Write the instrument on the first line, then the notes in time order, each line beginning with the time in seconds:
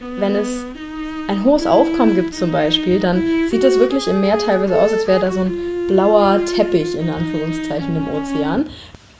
viola
0.00 B3
0.75 D#4
1.59 E4
2.32 D#4
3.14 E4
3.50 F#4
3.89 G#4
4.69 A4
5.06 G#4
5.26 F#4
5.47 F4
6.99 D#4
7.79 C#4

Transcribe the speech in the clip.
wenn es ein hohes Aufkommen gibt zum Beispiel, dann sieht das wirklich im Meer teilweise aus, als wäre da so ein blauer Teppich in Anführungszeichen im Ozean.